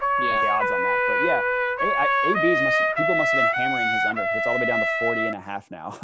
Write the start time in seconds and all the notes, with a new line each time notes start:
0.00 C#5
0.59 B4
1.77 C#5
2.34 D#5
2.95 E5
3.53 F#5
4.15 E5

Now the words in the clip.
Yeah. like the odds on that. But yeah, A, I, ABs must people must have been hammering his under 'cause it's all the way down to 40 and a half now.